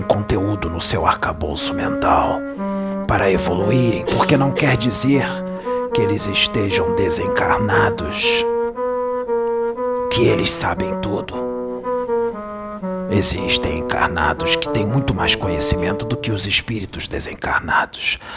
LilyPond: \new Staff \with { instrumentName = "bassoon" } { \time 4/4 \tempo 4 = 117 gis2. cis'4~ | cis'4 g4 gis8 fis8 f4 | fis4 gis4 fis4 b8 ais8 | gis4 ais4 b4 ais8 gis8 |
ais4 b4 ais4 b4 | e4 fis4 b,4 b8 ais8 | gis4 fis4 b,2 | e8 d8 cis8 a,8 d2 | }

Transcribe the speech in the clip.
conteúdo no seu arcabouço mental para evoluírem, porque não quer dizer que eles estejam desencarnados, que eles sabem tudo. Existem encarnados que têm muito mais conhecimento do que os espíritos desencarnados.